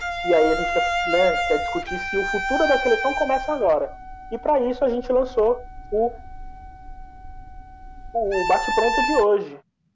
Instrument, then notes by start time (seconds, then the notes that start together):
violin
0.00 F5
1.85 G5
3.70 F#5
8.31 A5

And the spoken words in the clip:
E aí a gente quer, né, quer discutir se o futuro da seleção começa agora. E para isso a gente lançou o, o bate-pronto de hoje.